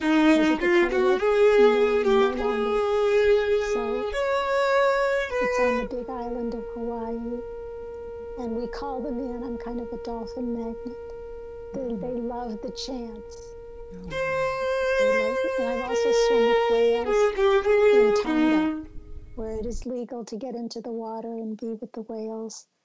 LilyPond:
\new Staff \with { instrumentName = "violin" } { \time 4/4 \tempo 4 = 102 dis'4 f'8 fis'8 gis'4. g'8 | gis'2. cis''4~ | cis''4 b'4 ais'2~ | ais'1~ |
ais'1~ | ais'1 | c''2. ais'4~ | ais'4 gis'8 g'8 gis'4 dis'4 | }